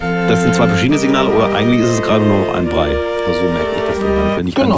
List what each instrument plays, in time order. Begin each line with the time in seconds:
0.00 cello F3, viola C4, violin A4, clarinet F5
0.88 cello G3, viola G4, violin A#4, clarinet D#5
1.76 cello A3, viola F4, violin C5
2.63 cello A#3, violin A#4, clarinet D5
3.52 cello A3, viola G4
3.96 cello G3, clarinet D#5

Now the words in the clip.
das sind zwei verschiedene Signale oder eigentlich ist es gerade nur noch ein Brei. Also so merke ich das dann halt, wenn ich genau.